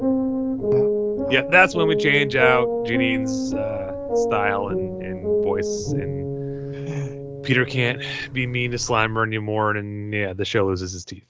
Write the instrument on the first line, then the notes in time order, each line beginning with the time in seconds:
tuba
0.00 C4
0.61 G#3
1.17 C#4
1.73 G#3
2.38 A#3
2.92 C4
3.51 C#4
4.09 A#3
4.68 F#3
5.22 G#3
5.86 C#3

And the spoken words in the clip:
Uh, Yeah, that's when we change out Janine's uh, style and and voice, and Peter can't be mean to Slimer anymore, and yeah, the show loses his teeth.